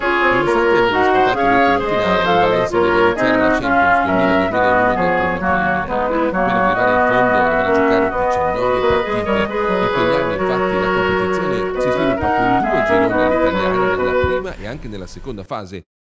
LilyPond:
<<
  \new Staff \with { instrumentName = "flute" } { \time 4/4 \tempo 4 = 133 cis''2 fis''4 f''4 | dis''4 f''8 dis''8 cis''4 dis''4 | f''4 e''4 dis''4 cis''4~ | cis''4 b'4 cis''4 dis''4~ |
dis''8 e''4. dis''2~ | dis''2 cis''2~ | cis''2 dis''8 e''8 fis''4 | e''4 dis''4 cis''4 b'4 | }
  \new Staff \with { instrumentName = "oboe" } { \time 4/4 gis'4 ais'4. c''8 cis''4 | c''2 ais'4 gis'8 fis'8 | f'4 ais'4 fis'4 gis'4 | fis'4 dis'8 b8 fis'2~ |
fis'2. b'4~ | b'8 cis''8 b'2 ais'4~ | ais'2 b'4 ais'4 | gis'4 fis'8 b'4 ais'8 b'4 | }
  \new Staff \with { instrumentName = "clarinet" } { \time 4/4 f'2 fis'4 gis'4~ | gis'4 a'4 f'4 dis'4 | cis'2 b2 | ais4 b8 e'8 ais4 b4~ |
b4 cis'4 b4 fis'4 | gis'8 ais'8 gis'2 fis'4~ | fis'2. dis'8 cis'8 | b8 cis'8 dis'8 e'8 fis'2 | }
  \new Staff \with { instrumentName = "bassoon" } { \time 4/4 cis'8 c'8 ais4 dis'4 cis'4 | gis8 fis8 f4 ais4 c'4 | cis'4 fis4 b4 f4 | fis4 gis4 fis4 b4~ |
b4 ais4 b4. ais8 | gis8 g8 gis8 fis8 e4 fis4~ | fis2 b8 cis'8 dis'4 | gis8 ais8 b4 fis4 b,4 | }
>>